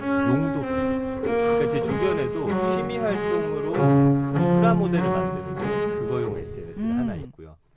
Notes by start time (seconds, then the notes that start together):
0.00 C#4
0.61 C4
1.26 A#3
1.89 G#3
2.50 F#3
3.13 G#3
3.77 C#3
4.36 F3
4.98 F#3
5.62 G#3